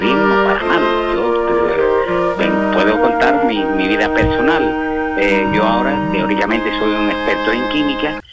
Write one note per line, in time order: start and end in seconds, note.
0.00 0.58 G3
0.00 0.59 G4
0.00 0.58 A#4
0.00 0.59 D5
0.58 1.17 A3
0.58 1.75 F4
0.58 1.17 C5
0.58 1.18 D#5
1.17 1.75 A#3
1.17 6.47 A#4
1.17 1.78 D5
1.75 2.04 D#3
1.75 2.04 G4
1.75 2.06 C5
2.04 2.35 F3
2.04 2.34 F4
2.04 2.35 D5
2.35 2.94 G3
2.35 3.21 D#4
2.35 2.93 D#5
2.93 3.55 A#3
2.93 3.52 F5
3.21 3.50 D4
3.52 5.28 D#3
3.52 8.20 D#4
3.52 5.30 G5
5.28 6.46 G3
5.28 6.47 A#5
6.46 8.20 G#3
6.46 8.20 C5
6.46 8.20 G#5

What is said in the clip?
bien o para mal. Yo eh, puedo contar mi, mi vida personal. Eh, yo ahora, teóricamente, soy un experto en química